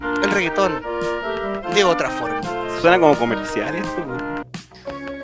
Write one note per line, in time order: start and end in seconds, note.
0.00 0.39 A#3
0.00 0.40 D4
0.00 0.41 F4
0.00 0.61 A#4
0.39 0.80 D#3
0.39 0.82 D#4
0.39 0.60 G4
0.60 0.80 A4
0.60 0.82 C5
0.80 1.21 A#3
0.80 1.22 F4
0.80 1.61 A#4
0.80 1.22 D5
1.21 1.41 A3
1.21 1.62 G4
1.21 1.62 E5
1.41 1.61 G3
1.61 1.82 A3
1.61 1.83 F4
1.61 1.82 C5
1.61 2.02 F5
1.82 2.02 B3
1.82 2.01 D4
1.82 2.04 D5
2.01 2.22 C4
2.01 2.41 D#4
2.01 2.24 D#5
2.01 2.44 G5
2.22 2.42 A#3
2.22 2.42 D5
2.42 2.82 A3
2.42 3.24 F4
2.42 2.82 C5
2.42 2.62 F5
2.62 2.82 D#5
2.82 3.02 A#3
2.82 3.64 A#4
2.82 3.22 D5
3.04 3.24 G#3
3.24 3.45 G3
3.24 4.07 D#4
3.24 3.64 D#5
3.45 3.66 D#3
3.64 4.43 G#3
3.64 3.85 G#4
3.64 4.04 C5
3.85 4.05 G4
4.05 4.43 D4
4.05 4.43 F4
4.05 4.43 A#4